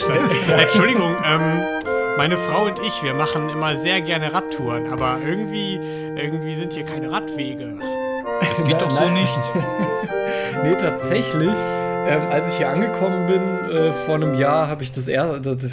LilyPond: <<
  \new Staff \with { instrumentName = "trumpet" } { \time 4/4 \tempo 4 = 131 d''4 f''4 d''4 g''4 | f''4 dis''4 d''2 | g''1~ | g''1~ |
g''4 a''4 ais''2~ | ais''4 a''4 g''4 f''4 | e''4 f''2.~ | f''2 g''4 e''4 | }
  \new Staff \with { instrumentName = "horn" } { \time 4/4 ais'4 c''4 ais'2 | c''4 a'4 ais'2~ | ais'1~ | ais'1~ |
ais'4 c''4 d''2~ | d''4 c''4 d''4 c''4~ | c''1~ | c''2 d''4 c''4 | }
  \new Staff \with { instrumentName = "trombone" } { \time 4/4 g'4 f'2 dis'4 | c'4 f'2. | dis'1~ | dis'1~ |
dis'2 f'2~ | f'2 ais'4 a'4 | g'4 a'2.~ | a'2 g'2 | }
  \new Staff \with { instrumentName = "tuba" } { \time 4/4 g4 a4 ais4 dis'4 | a4 f4 ais2 | dis'2 dis2~ | dis2. dis'4 |
d'4 c'4 ais2~ | ais4 dis'8 a8 g4 c'4 | c4 f2.~ | f2 b4 c'4 | }
>>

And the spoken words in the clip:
Stadt? Entschuldigung, ähm, meine Frau und ich, wir machen immer sehr gerne Radtouren, aber irgendwie, irgendwie sind hier keine Radwege. Das geht doch so Nein. nicht. Nee, tatsächlich, ähm, als ich hier angekommen bin äh, vor einem Jahr, habe ich das, er das,